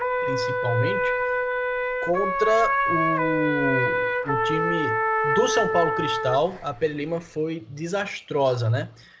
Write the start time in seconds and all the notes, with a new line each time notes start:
0.00 B4
2.13 C#5
3.17 B4
4.27 A4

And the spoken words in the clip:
principalmente, contra o, o time do São Paulo Cristal, a Pere Lima foi desastrosa, né?